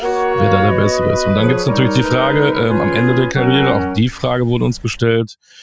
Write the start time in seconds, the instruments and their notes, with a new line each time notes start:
0.00 bassoon A#3, clarinet F#4, oboe C#5, flute F#5
0.37 flute F5
0.65 bassoon B3, flute D#5
1.00 oboe B4
1.35 bassoon F3, clarinet G#4, flute C#5
1.66 bassoon G3, clarinet D#4, oboe A#4
2.01 bassoon G#3, flute B4
2.66 bassoon C#3, clarinet F4, oboe G#4
3.33 bassoon F#3, clarinet C#4, oboe F#4, flute A#4